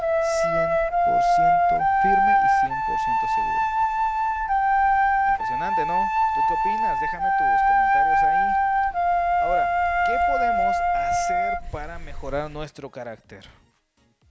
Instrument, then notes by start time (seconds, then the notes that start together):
flute
0.00 E5
0.90 F5
1.78 G5
2.69 A5
4.48 G5
5.38 A5
7.17 G5
8.93 F5